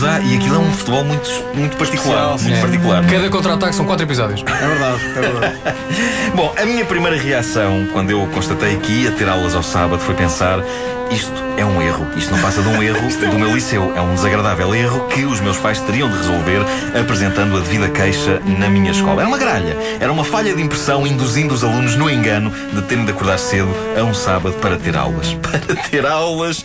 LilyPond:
\new Staff \with { instrumentName = "cello" } { \time 4/4 \tempo 4 = 75 g4 b4 c'4 f4 | g4 c2 c'4 | ais4 dis'4 dis4 dis'8 d'8 | c'4 b4 c'4 d'4 |
dis'4 c'4 b4 c'4 | d'8 c'8 d'4 d4 g4 | a4 d2 d'4 | cis'4 b8 a8 b8 a8 e4 | }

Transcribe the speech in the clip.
dá, e aquilo é um futebol muito, muito particular. Especial, muito é. particular. Cada é? contra-ataque são quatro episódios. É verdade, é verdade. Bom, a minha primeira reação, quando eu constatei que ia ter aulas ao sábado, foi pensar: isto é um erro. Isto não passa de um erro do meu liceu. É um desagradável erro que os meus pais teriam de resolver apresentando a devida queixa na minha escola. Era uma gralha. Era uma falha de impressão induzindo os alunos no engano de terem de acordar cedo a um sábado para ter aulas. Para ter aulas